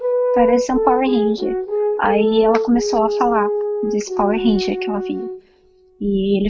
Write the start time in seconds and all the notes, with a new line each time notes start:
0.00 B4
0.72 A4
1.04 G#4
1.38 F#4
1.67 G#4
2.03 A4
2.72 G#4
4.07 F#4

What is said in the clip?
Parece um Power Ranger. Aí ela começou a falar desse Power Ranger que ela viu. E ele